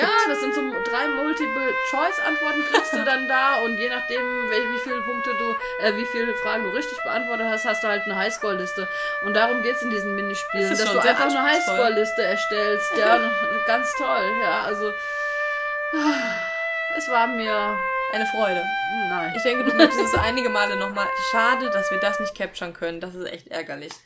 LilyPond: \new Staff \with { instrumentName = "trumpet" } { \time 4/4 \tempo 4 = 86 gis'4 ais'4 c''4 d''4 | dis''2 b'4 cis''4 | b'2 e''2 | d''2. e''4 |
f''4 e''4 d''2 | c''4 d''2 e''4~ | e''4 c''4 g''4. fis''16 e''16 | d''8 c''8 b'4 c''4 d''4 | }